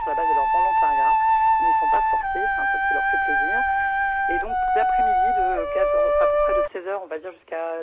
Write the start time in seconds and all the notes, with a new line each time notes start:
0.00 A5
2.22 G5
4.45 F#5
5.56 D5